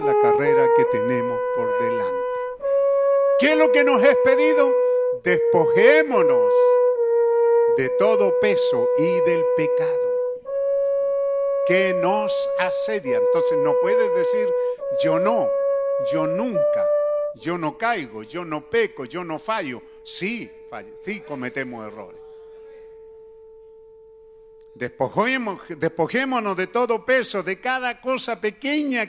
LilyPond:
\new Staff \with { instrumentName = "horn" } { \time 4/4 \tempo 4 = 69 gis'8 ais'8 b'2 cis''4 | b'2 ais'4 b'4 | ais'4 b'2. | cis''2. b'4~ |
b'4 cis''2 d''4 | a'1~ | a'1~ | a'1 | }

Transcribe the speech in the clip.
la carrera que tenemos por delante. ¿Qué es lo que nos es pedido? Despojémonos de todo peso y del pecado que nos asedia. Entonces no puedes decir yo no, yo nunca, yo no caigo, yo no peco, yo no fallo. Sí, sí cometemos errores. Despojémonos de todo peso, de cada cosa pequeña